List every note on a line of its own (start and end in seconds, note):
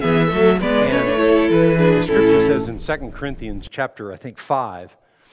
0.00 0.32 E3
0.00 0.28 B3
0.00 0.27 G#4
0.00 0.59 E5
0.27 0.60 F#3
0.27 0.58 A3
0.27 0.56 A4
0.60 0.90 G#3
0.60 0.90 B3
0.60 1.19 B4
0.60 0.90 D5
0.90 1.49 A3
0.90 1.04 C#4
0.90 1.49 C#5
1.05 1.16 D4
1.16 1.75 E4
1.16 1.77 A4
1.49 2.08 E3
1.49 2.06 B4
1.77 2.08 D4
1.77 2.07 G#4
2.06 2.67 A2
2.06 2.67 C#4
2.06 2.66 E4
2.06 2.65 A4